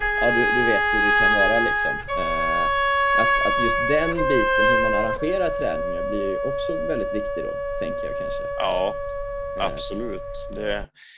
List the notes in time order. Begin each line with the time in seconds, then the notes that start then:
0.00 G#4
2.08 C#5
4.16 C5
5.17 C#5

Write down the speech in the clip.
ja, du, du vet hur det kan vara liksom. Eh, att, att just den biten, hur man arrangerar träningar, blir också väldigt viktig då, tänker jag kanske. Ja, eh. absolut. Det,